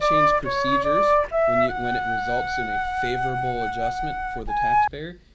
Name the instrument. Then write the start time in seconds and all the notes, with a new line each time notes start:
flute
0.00 D5
0.44 C#5
0.83 D5
1.31 E5
1.68 F#5
4.47 G#5